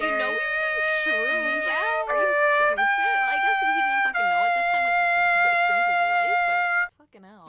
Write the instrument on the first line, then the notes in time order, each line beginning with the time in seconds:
trumpet
0.00 D#5
2.07 D5
2.76 G5
4.13 F5